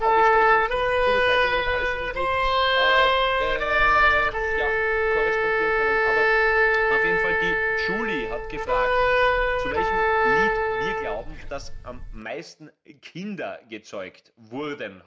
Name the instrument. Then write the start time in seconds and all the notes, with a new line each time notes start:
oboe
0.00 A4
0.69 B4
2.15 C5
3.59 D5
4.32 A4
8.67 B4
9.75 A4